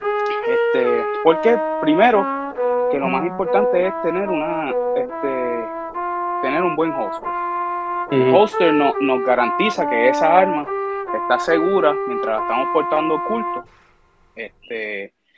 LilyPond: \new Staff \with { instrumentName = "trombone" } { \time 4/4 \tempo 4 = 141 gis'4 ais'4 gis'4 dis'4~ | dis'4 cis'4 b4 fis4 | b4 e'4 dis'4 b4 | e'2 f'2 |
e'4 f'2 e'4 | a'4 g'4 f'4 d'4~ | d'4 g'4 f'4 g'4~ | g'4 f'2. | }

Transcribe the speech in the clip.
Este, porque primero, que lo más importante es tener una, este, tener un buen hoster. El hoster no, nos garantiza que esa arma está segura mientras la estamos portando oculto Este,